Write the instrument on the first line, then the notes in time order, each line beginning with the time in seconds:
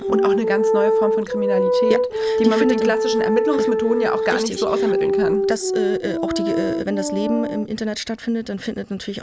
horn
0.00 G4
0.40 A4
1.28 B4
2.10 A4
4.54 G4
5.59 F#4
6.01 E4
6.85 D4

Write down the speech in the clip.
Und auch eine ganz neue Form von Kriminalität, ja, die, die, man mit den klassischen Ermittlungsmethoden ja auch gar richtig. nicht so ausermitteln kann. Das, äh, äh, auch die, äh, wenn das Leben im Internet stattfindet, dann findet natürlich